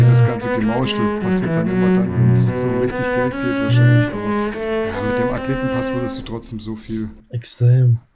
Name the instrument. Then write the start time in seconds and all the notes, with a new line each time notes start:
cello
0.00 A#3
0.40 B3
0.63 A#3
0.82 G#3
1.21 F#3
1.45 E3
1.65 F#3
2.07 F#2
2.47 B2
2.91 B3
3.32 C#4
3.73 D4
4.11 G#3
4.53 A3
4.93 B3
5.37 C4